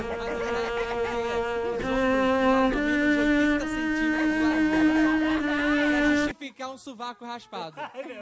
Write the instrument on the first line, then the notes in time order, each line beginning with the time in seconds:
cello
0.00 A#3
1.82 C4
2.74 D4
3.60 D#4
5.39 D4